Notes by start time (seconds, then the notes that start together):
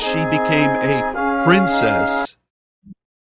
0.00 C4 D#4 G#4 G#5
1.14 C#4 F5
1.71 D#4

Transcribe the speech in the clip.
she became a princess,